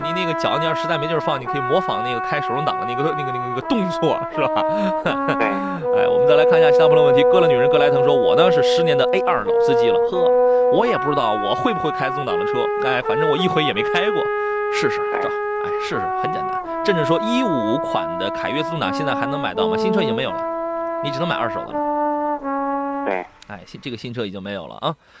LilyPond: \new Staff \with { instrumentName = "trombone" } { \time 4/4 \tempo 4 = 83 e'2 fis'2~ | fis'4 e'4 dis'4 cis'4 | b1~ | b4 ais4 b4 fis'4~ |
fis'4 gis'4 a'8 fis'8 gis'4~ | gis'2 fis'4 e'4~ | e'2 cis'4 a4 | e'2 d'4 cis'4 | }